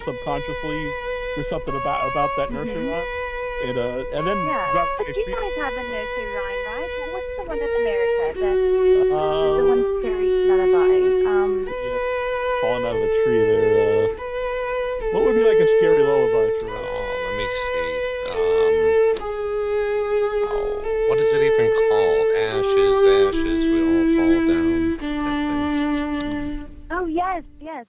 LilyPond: \new Staff \with { instrumentName = "viola" } { \time 4/4 \tempo 4 = 72 b'2 cis''4 b'4~ | b'4 cis''4 b'2~ | b'4 ais'4 fis'4 g'4 | fis'2 b'4. a'8~ |
a'4 b'4 a'2 | b'2 a'4 gis'4~ | gis'4 a'2 g'4 | e'2 d'2 | }